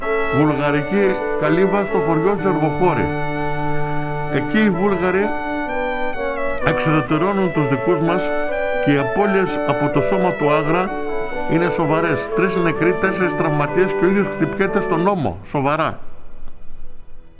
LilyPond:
<<
  \new Staff \with { instrumentName = "trumpet" } { \time 4/4 \tempo 4 = 127 e''4 fis''2 e''4~ | e''4 fis''2.~ | fis''2 e''4 fis''4 | g''4 fis''8 e''8 d''4 e''4~ |
e''4 fis''4 g''4 a''8 g''8 | fis''4 e''2 fis''4~ | fis''4 e''8 d''8 cis''4 d''4~ | d''4 b'2 d''4 | }
  \new Staff \with { instrumentName = "horn" } { \time 4/4 a'2 b'2 | a'1~ | a'1 | b'4 cis''4 b'4 a'8 b'8 |
cis''4 d''2 e''4 | d''2 cis''8 b'8 a'4 | b'2 a'4. g'8 | fis'4 g'4 d'8 e'8 fis'4 | }
  \new Staff \with { instrumentName = "trombone" } { \time 4/4 cis'4 d'2. | cis'4 d'2.~ | d'2 e'4 d'4~ | d'4 cis'4 fis'4 e'4 |
a'2 b'4 a'4~ | a'4 b'4 a'8 g'8 fis'8 e'8 | d'4 e'2 a4 | d'2 g4 a4 | }
  \new Staff \with { instrumentName = "tuba" } { \time 4/4 a4 d'8 cis'8 b8 a8 g4 | a4 d2.~ | d4 d'4 cis'4 d'4 | b4 ais4 b4 cis'4 |
a4 d'4 cis'8 b8 cis'4 | d'4 g4 a4 d'8 cis'8 | b8 a8 gis4 a8 g8 fis8 e8 | d4 g2 fis4 | }
>>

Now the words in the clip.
βουλγαρική καλύβα στο χωριό Ζερβοχώρη. Εκεί οι Βούλγαροι εξοδετερώνουν τους δικούς μας και οι απώλειες από το σώμα του Άγρα είναι σοβαρές. Τρεις νεκροί, τέσσερις τραυματίες και ο ίδιος χτυπιέται στον νόμο. Σοβαρά.